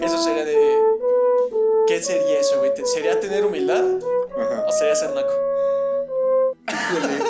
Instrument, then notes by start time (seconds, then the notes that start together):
horn
0.00 E4
0.52 A4
0.99 B4
1.51 A4
2.03 C#5
2.79 B4
3.00 A4
3.28 G#4
3.53 F#4
4.01 B4
4.30 C#5
4.55 D#5
5.06 C#5
6.07 C5